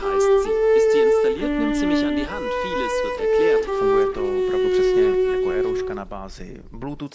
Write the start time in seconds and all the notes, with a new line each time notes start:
0.00 G4
0.44 A4
1.40 D4
2.27 B4
3.18 A4
3.66 G4
4.15 F#4